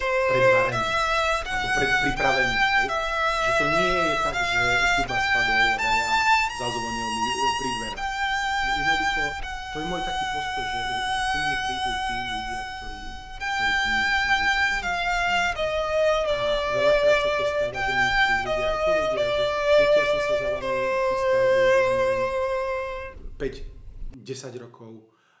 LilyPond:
\new Staff \with { instrumentName = "violin" } { \time 4/4 \tempo 4 = 83 c''4 e''4 fis''4 g''4 | e''2 f''4 g''4 | a''4 ais''2 g''4~ | g''4 fis''2.~ |
fis''2~ fis''8 g''4.~ | g''8 f''4 dis''4 d''4.~ | d''8 g''4 dis''4 d''4.~ | d''8 c''2.~ c''8 | }